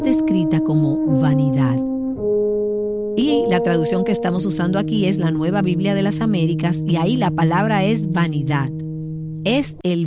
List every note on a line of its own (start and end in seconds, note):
0.00 1.07 D#4
1.07 2.16 C4
2.16 3.25 G#3
3.27 4.34 A#3
4.34 9.80 D#3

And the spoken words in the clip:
descrita como vanidad. Y la traducción que estamos usando aquí es la Nueva Biblia de las Américas y ahí la palabra es vanidad. Es el